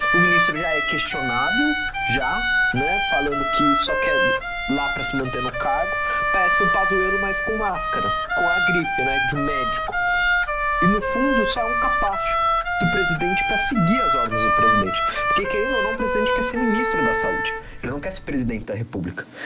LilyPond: \new Staff \with { instrumentName = "oboe" } { \time 4/4 \tempo 4 = 109 d''4 e''4 fis''4. g''8 | fis''4 g''4 e''4 c''4 | f''4. dis''8 d''2~ | d''2 dis''4 f''4 |
g''4 dis''4 f''4 d''4 | c''4 d''4 e''4 f''4 | g''4 e''4 d''4 e''8 d''8 | c''4 b'4 a'2 | }